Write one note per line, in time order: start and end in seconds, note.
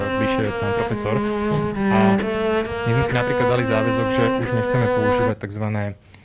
0.00 0.44 C4
0.46 0.89 A#3
0.89 1.74 G#3
1.74 2.18 G3
2.21 2.65 A3
2.65 3.09 A#3
3.11 3.54 B3
3.54 4.42 C4
4.44 5.31 B3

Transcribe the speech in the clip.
bližšie pán profesor. A my sme si napríklad dali záväzok, že už nechceme používať tzv.